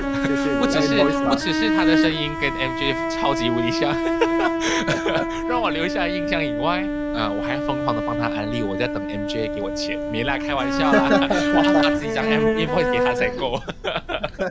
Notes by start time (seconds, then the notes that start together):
0.00 C#4
1.40 D#4
2.12 E4
5.63 D4
10.58 C#4
11.29 D4
12.01 A3
12.67 B3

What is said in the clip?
谢谢你。不只是不只是他的声音跟 MJ 超级无敌像，让我留下印象以外，啊，我还疯狂的帮他安利，我在等 MJ 给我钱，没啦，开玩笑啦，我要发几张 M invoice 给他才够。